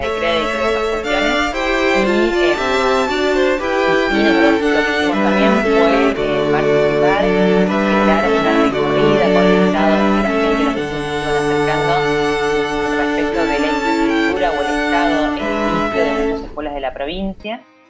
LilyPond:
<<
  \new Staff \with { instrumentName = "violin" } { \time 4/4 \tempo 4 = 117 e''2 f''4 g''4 | a''2. g''4~ | g''4 fis''4 e''2 | d''2. e''4~ |
e''4 d''2 e''4~ | e''4 fis''2.~ | fis''2 a''4. g''8 | fis''2 e''2 | }
  \new Staff \with { instrumentName = "violin" } { \time 4/4 cis''2 d''4 c''4~ | c''8 d''8 e''4 d''8 c''8 b'4 | a'2 b'4 a'8 g'8 | fis'2 a'4 b'4 |
a'8 e'8 fis'4 a'4 b'4 | a'1~ | a'1~ | a'2 b'4 a'4 | }
  \new Staff \with { instrumentName = "viola" } { \time 4/4 a'2. g'4 | f'4 g'4 fis'4 g'4 | e'4 d'4. cis'16 b16 cis'4 | a2 d'2 |
cis'4 a4 d'2 | cis'4 d'2.~ | d'2 e'8 d'8 e'4 | d'2. cis'4 | }
  \new Staff \with { instrumentName = "cello" } { \time 4/4 a2 d'4 e'4 | f'4 c'4 d'4 e'4 | cis'4 d'4 g4 a4 | d2 fis4 g4 |
a4 d4 fis4 g4 | a4 d2.~ | d4 d'4 cis'2 | d'2 gis4 a4 | }
>>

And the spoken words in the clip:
de crédito y demás cuestiones. Y, eh, y sí, nosotros lo que hicimos también fue eh, participar y generar una recorrida con listados que la gente, los vecinos nos iban acercando Mm, respecto de la infraestructura o el estado edilicio de muchas escuelas de la provincia.